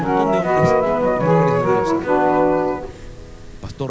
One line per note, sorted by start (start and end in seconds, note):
0.00 0.42 F#3
0.00 0.40 C#4
0.00 0.42 A#4
0.00 0.25 F#5
0.25 0.43 E5
0.42 0.62 B3
0.42 0.82 F#4
0.42 1.60 B4
0.42 0.81 D#5
0.64 0.82 A#3
0.81 1.01 G#3
0.81 1.22 B3
0.81 1.01 E5
1.01 1.21 F#3
1.01 1.19 D#5
1.19 1.61 E3
1.19 1.63 G#4
1.19 1.99 C#5
1.60 2.01 F#3
1.60 1.83 F#4
1.60 2.00 A#4
1.83 2.03 E4
2.02 2.82 B3
2.02 2.85 D4
2.02 2.82 F#4
2.02 2.85 B4